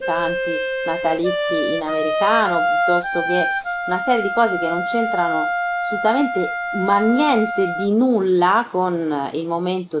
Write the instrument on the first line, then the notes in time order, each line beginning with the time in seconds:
clarinet
0.00 C5
1.23 D5
1.85 D#5
2.43 F5
3.02 G5
3.63 F5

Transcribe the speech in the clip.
canti natalizi in americano, piuttosto che una serie di cose che non c'entrano assolutamente ma niente di nulla con il momento